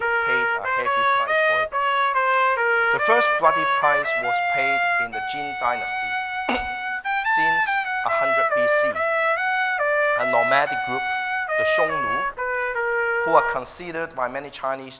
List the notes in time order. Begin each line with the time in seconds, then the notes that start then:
0.00 A#4
0.64 C5
0.84 C#5
1.26 D#5
1.72 C#5
2.14 C5
2.56 A#4
2.98 D5
3.43 C#5
3.82 D5
4.04 E5
4.23 F5
5.12 F#5
7.03 G5
7.25 A5
7.67 G5
7.85 F#5
8.08 E5
8.50 D5
8.94 E5
9.37 F#5
9.78 D5
10.19 E5
10.66 F#5
11.48 D#5
11.89 C#5
12.37 B4
12.74 A#4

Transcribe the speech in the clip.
paid a heavy price for it. The first bloody price was paid in the Jin dynasty since 100 BC. A nomadic group, the Xiongnu, who are considered by many Chinese